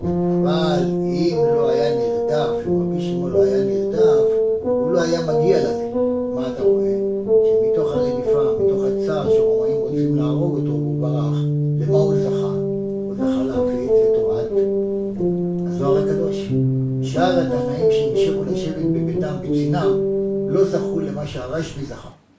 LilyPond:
\new Staff \with { instrumentName = "tuba" } { \time 4/4 \tempo 4 = 91 f2 ais2 | f4 g4 a4 b4 | ais4 b4 g4 a4 | b8 a8 g4 a4 d4~ |
d2 g2 | c'8 b8 a4 g4 f4 | g4 c4 c'8 b8 a8 g8 | fis8 e8 fis8 d8 g2 | }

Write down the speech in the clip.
אבל אם לא היה נרדף, אם רבי שמעון לא היה נרדף, הוא לא היה מגיע לזה. מה אתה רואה? שמתוך הרדיפה, מתוך הצער שרומאים רוצים להרוג אותו והוא ברח, למה הוא זכה? הוא זכה להפיץ את תורת הזוהר הקדוש. שאר התנאים שהמשיכו לשבת בביתם בצנעה לא זכו למה שהרשב"י זכה.